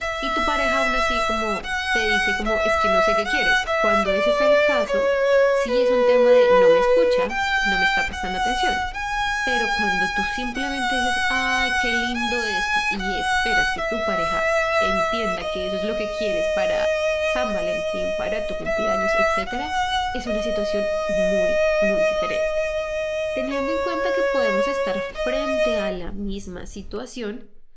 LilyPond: \new Staff \with { instrumentName = "violin" } { \time 4/4 \tempo 4 = 74 e''2 fis''4 e''4 | fis''8 e''8 d''4 cis''4 b'4~ | b'4 g''4 fis''4 gis''4~ | gis''4 fis''2 gis''4 |
fis''4 e''2 dis''4~ | dis''2. e''4 | fis''4 dis''2.~ | dis''4 cis''2 dis''4 | }